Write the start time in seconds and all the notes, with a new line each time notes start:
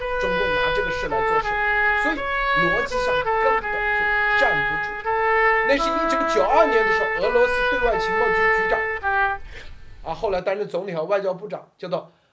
0.00 B4
1.09 A4
1.43 G#4
2.16 C#5
2.90 B4
3.25 A4
3.62 G#4
5.04 A4
5.77 E4
6.49 A4
7.21 B4
7.92 A4
9.02 G4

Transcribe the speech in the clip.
中共拿这个事来做事，所以逻辑上根本就站不住。那是一九九二年的时候，俄罗斯对外情报局局长，啊，后来担任总理和外交部长，叫做